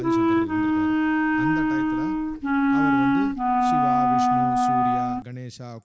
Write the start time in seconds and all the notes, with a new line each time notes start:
0.00 E4
0.45 D#4
2.42 C#4
3.34 B3